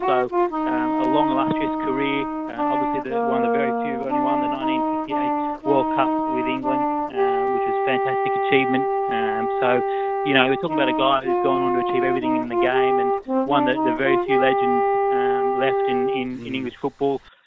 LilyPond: \new Staff \with { instrumentName = "saxophone" } { \time 4/4 \tempo 4 = 118 fis'8 f'8 dis'2.~ | dis'4 d'4 ais2 | d'4 dis'4 d'4 dis'4~ | dis'4 d'4 g'2~ |
g'1~ | g'4 dis'4 f'2 | dis'8 f'8 g'4 c'8 d'8 dis'8 f'8 | g'1 | }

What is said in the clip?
So um, a long, illustrious career. Uh, obviously, the, one of the very few who only won the 1968 World Cup with England, um, which was a fantastic achievement. Um, so, you know, we're talking about a guy who's gone on to achieve everything in the game and one of the, the very few legends um, left in, in, in Mm. English football.